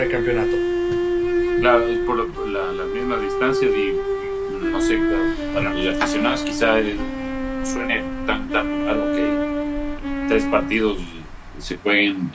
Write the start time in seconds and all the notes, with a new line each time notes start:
0.00 F4
2.34 G4
4.62 E4
5.36 D4
6.96 C4
8.49 D4
10.01 C#4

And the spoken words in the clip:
de campeonato. Claro, es por las mismas distancias y no sé, claro, para los aficionados quizá suene tan tan raro que tres partidos se jueguen,